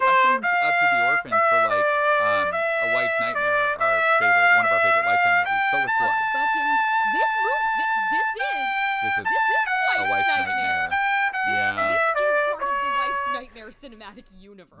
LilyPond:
\new Staff \with { instrumentName = "trumpet" } { \time 4/4 \tempo 4 = 143 c''4 f''2 e''4 | d''2 e''2 | d''4 e''4 f''4 e''4 | f''4 g''4 a''2~ |
a''1 | g''2 a''4 fis''4 | g''4 fis''4 g''4 fis''4 | e''4 d''4 cis''2 | }